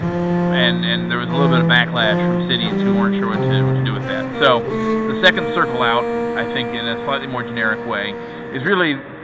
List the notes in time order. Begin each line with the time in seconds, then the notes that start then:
0.01 F3
1.31 E3
1.99 F3
2.68 G3
3.35 C3
4.02 C4
4.32 A#3
4.69 A3
5.34 A#3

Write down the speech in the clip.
and and there was a little bit of backlash from cities who weren't sure what to what to do with that. So the second circle out, I think, in a slightly more generic way, is really